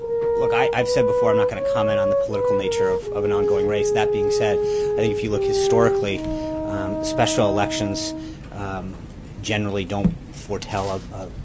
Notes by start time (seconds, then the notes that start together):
0.00 A#4
0.76 B4
1.53 C#5
2.30 B4
2.63 A#4
3.02 G#4
5.30 G4
6.08 D#4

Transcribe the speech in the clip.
look, I, have said before I'm not going to comment on the political nature of, of, an ongoing race. That being said, I think if you look historically, um, special elections um, generally don't foretell a, a,